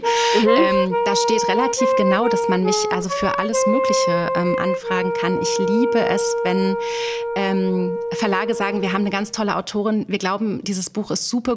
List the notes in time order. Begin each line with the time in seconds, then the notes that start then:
0.02 A#4
0.44 C5
0.89 A#4
1.76 C5
2.18 A#4
2.60 G#4
3.07 C#5
3.51 C5
4.81 A#4